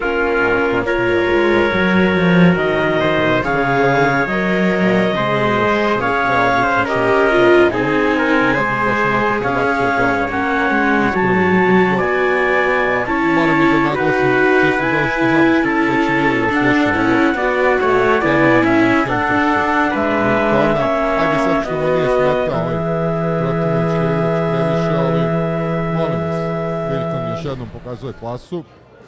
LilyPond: <<
  \new Staff \with { instrumentName = "clarinet" } { \time 4/4 \tempo 4 = 70 ais'4 cis''2 dis''4 | f''4 dis''2 f''4 | dis''4 gis''2 f''4 | fis''4 a''4 gis''4~ gis''16 a''8.~ |
a''16 fis''4 gis''4 a''4 fis''8.~ | fis''4~ fis''16 gis''4 fis''4 e''8.~ | e''4~ e''16 dis''4 e''4.~ e''16~ | e''1 | }
  \new Staff \with { instrumentName = "trumpet" } { \time 4/4 f'4 ais'2~ ais'8 c''8 | cis''2 c''4 cis''8. c''16 | ais'4 gis'8 ais'8 c''4 cis''4~ | cis''2 d''4~ d''16 cis''8.~ |
cis''16 b'2 a'4.~ a'16~ | a'16 d''8 cis''8 d''8 e''8 a'4 b'8.~ | b'16 cis''4 b'2~ b'8.~ | b'1 | }
  \new Staff \with { instrumentName = "viola" } { \time 4/4 cis'4 f'4 fis'2 | gis'4 ais'4 gis'2 | g'8 f'8 dis'4 gis'2 | cis'4 fis'2~ fis'16 e'8.~ |
e'16 fis'4 e'2 d'8 e'16~ | e'16 fis'4 e'4 d'4.~ d'16~ | d'16 cis'4 fis'4 gis'4.~ gis'16~ | gis'1 | }
  \new Staff \with { instrumentName = "cello" } { \time 4/4 ais4. gis8 fis8 f8 dis4 | cis4 fis4 gis4 cis'4~ | cis'4 c'4 gis4 cis'4 | ais8 gis8 fis4 b4~ b16 cis'8.~ |
cis'16 dis'4 e'4 cis'4 d'8 cis'16~ | cis'16 b8 a8 b8 cis'8 d'4 gis8.~ | gis16 ais4 b4 e4.~ e16~ | e1 | }
>>